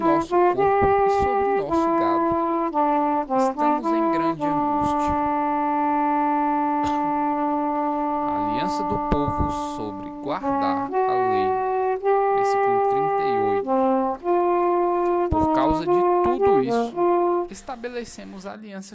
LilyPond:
\new Staff \with { instrumentName = "saxophone" } { \time 4/4 \tempo 4 = 110 e'8 f'8 g'2 e'4~ | e'4 d'4 c'8 d'8 e'4 | d'1~ | d'1~ |
d'2. cis'4 | fis'2 g'2~ | g'4 c'4 f'2 | dis'4 f'4 g'8 ais8 f'4 | }